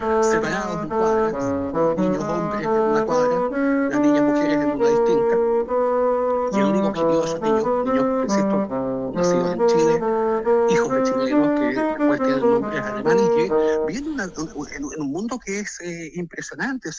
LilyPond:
\new Staff \with { instrumentName = "bassoon" } { \time 4/4 \tempo 4 = 138 a4 gis4 a4 cis4 | e8 fis8 gis4 a4 b4 | cis'4 d'2 ais4~ | ais4 b2 g4 |
e4 a8 b8 c'4 g4 | c4 f4 ais4 a4 | ais4 c'4 d'4 dis'8 d'8 | c'8 ais8 gis4 ais4 dis4 | }